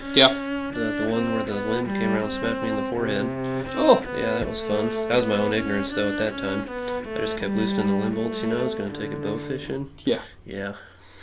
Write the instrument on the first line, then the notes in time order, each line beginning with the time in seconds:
cello
0.00 C#4
0.73 D4
1.11 C4
1.48 B3
1.86 G3
2.20 C4
2.97 C3
3.65 C4
4.05 B3
4.44 A3
5.20 B3
5.55 C#4
5.90 D4
6.30 C#4
6.67 B3
7.04 A3
7.40 G3
8.12 A3
8.90 D3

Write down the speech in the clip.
Yeah. The the one where the limb came around and smacked me in the forehead. oh. Yeah, that was fun. That was my own ignorance though at that time. I just kept loosening the limb bolts, you know, I was gonna take it bow fishing. Yeah. Yeah.